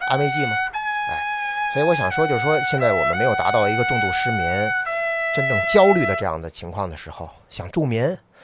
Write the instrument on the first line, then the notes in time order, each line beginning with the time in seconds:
trumpet
0.00 F#5
0.73 G#5
2.10 F#5
2.79 E5
3.13 F#5
4.85 E5